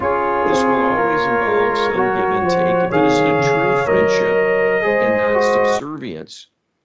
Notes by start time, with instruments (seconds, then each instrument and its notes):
0.00 tuba C#4, trombone F4, horn G#4, trumpet C#5
0.50 tuba C4
0.96 tuba A#3, horn A#4
1.45 tuba G#3
1.94 tuba F#3, trombone F#4
2.41 tuba F3, horn C5
2.88 tuba D#3, trombone G#4, horn C#5, trumpet F5
3.37 tuba C#3
3.85 tuba F#3, trombone A#4, trumpet D#5
4.82 tuba G#3, trombone G#4, horn C5
5.34 trombone F#4